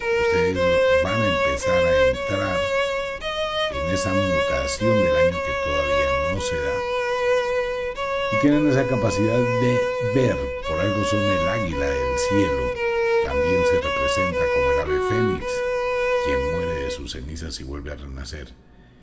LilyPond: \new Staff \with { instrumentName = "violin" } { \time 4/4 \tempo 4 = 113 ais'4 c''4 cis''4 c''4 | cis''2 dis''4 cis''4~ | cis''4 c''4 cis''2 | b'2. cis''4 |
b'1 | cis''2 b'2 | ais'4 b'4 cis''4 b'4 | fis'4 b'2. | }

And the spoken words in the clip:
ustedes van a empezar a entrar en esa mutación del año que todavía no se da. Y tienen esa capacidad de ver, por algo son el águila del cielo, también se representa como el ave fénix, quien muere de sus cenizas y vuelve a renacer.